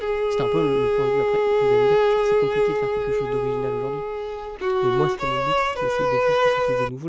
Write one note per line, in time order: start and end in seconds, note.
0.00 4.57 G#4
4.60 5.17 F#4
5.19 5.75 C#5
5.75 6.89 B4